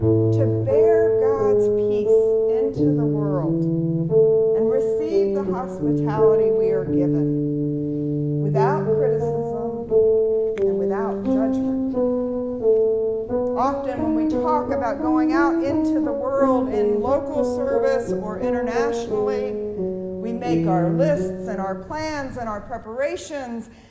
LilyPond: \new Staff \with { instrumentName = "tuba" } { \time 4/4 \tempo 4 = 88 a,4 a4 gis4 a4 | d4 e4 a4. g8 | fis8 d8 a4 d2~ | d8 g8 a8 ais4 a4 g8~ |
g8 c'4 b4 a4 b8 | cis'8 dis'8 b8 cis'8 dis'8 e'8 dis'8 cis'8 | c'8 gis8 cis'8 b8 ais8 fis8 b8 ais8 | gis4 fis4 e4 fis4 | }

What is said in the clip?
to bear God's peace into the world and receive the hospitality we are given without criticism and without judgment. Often, when we talk about going out into the world in local service or internationally, we make our lists and our plans and our preparations,